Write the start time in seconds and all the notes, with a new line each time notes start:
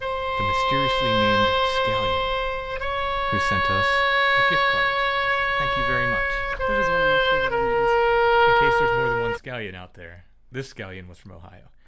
0.00 C5
2.80 C#5
6.59 C5
7.50 A#4